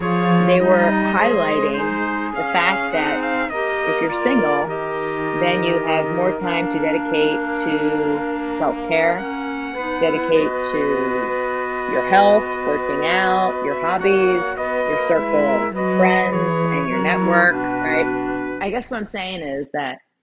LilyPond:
<<
  \new Staff \with { instrumentName = "trumpet" } { \time 4/4 \tempo 4 = 103 cis''4 dis''2 c''4 | f''4 fis''8 f''8 dis''4 d''4 | dis''2. f''4~ | f''2.~ f''8. fis''16~ |
fis''4.~ fis''16 dis''2~ dis''16~ | dis''2.~ dis''8 e''8 | fis''4 dis''4 e''4 dis''4 | cis''2 b'2 | }
  \new Staff \with { instrumentName = "saxophone" } { \time 4/4 f'4 dis'4 c''4 gis'4~ | gis'2 ais'2~ | ais'1~ | ais'1~ |
ais'8. b'2.~ b'16~ | b'1 | cis''4 b'4. ais'8 b'4~ | b'4 ais'4 fis'2 | }
  \new Staff \with { instrumentName = "clarinet" } { \time 4/4 gis'4 dis'4 gis'4 dis'4 | cis'4 dis'4 g'4 f'4 | g'2. d'4~ | d'2.~ d'8. cis'16~ |
cis'8. dis'8 e'8 fis'2~ fis'16~ | fis'1~ | fis'2 e'4 fis'4 | gis'4 fis'8 e'8 d'2 | }
  \new Staff \with { instrumentName = "cello" } { \time 4/4 f4 g4 gis2 | cis'4 c'4 ais2 | dis2. ais4~ | ais1~ |
ais8. b2.~ b16~ | b1 | ais4 b8 ais8 gis4 fis4 | e4 fis4 b,2 | }
>>